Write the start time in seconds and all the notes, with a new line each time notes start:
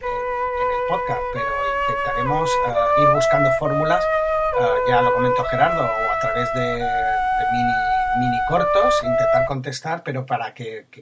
0.01 B4
1.35 C#5
2.25 B4
2.74 D5
3.14 E5
3.62 D#5
4.52 B4
5.42 E5
6.79 F#5
8.56 D5
9.03 E5